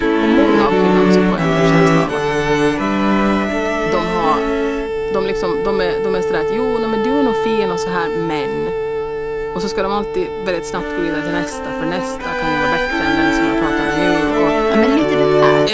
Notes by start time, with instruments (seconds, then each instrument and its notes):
0.00 cello A3, viola C#4, violin E4 A4
0.36 cello G#3
0.68 cello F#3, viola D4, violin F#4
1.36 cello E3, viola C#4, violin G4 E5
2.07 cello D3, viola D4, violin A4 F#5
2.77 cello G3, violin B4 E5
3.51 cello A3, violin A4
4.20 viola C#4
4.86 cello D3, viola D4, violin F#5
10.79 cello D4
11.50 cello C4
12.19 cello B3, violin B4 G5
12.90 cello C#4, viola E4, violin A4
13.58 cello D4, violin F#5
13.96 viola D4
14.29 cello A3, violin E5
14.66 viola C#4
14.97 cello D3, viola F#4, violin D5